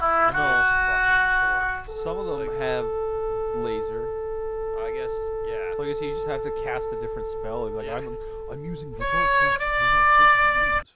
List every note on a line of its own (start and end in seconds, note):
0.00 0.31 E4
0.33 1.87 F#4
1.87 8.98 A4
9.00 9.58 C#5
9.58 10.82 D5